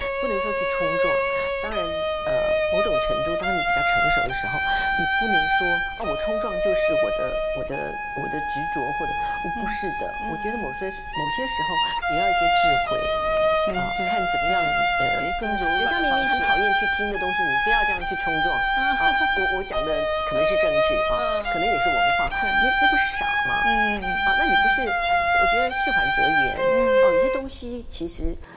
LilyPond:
\new Staff \with { instrumentName = "violin" } { \time 4/4 \tempo 4 = 70 cis''2 dis''2 | f''4 g''2 dis''4~ | dis''4 gis''2.~ | gis''4 ais''4 f''4 dis''4 |
f''2 g''2 | gis''4 g''2 dis''4~ | dis''4 f''4 g''4 gis''4 | g''4 f''4 g''4 c''4 | }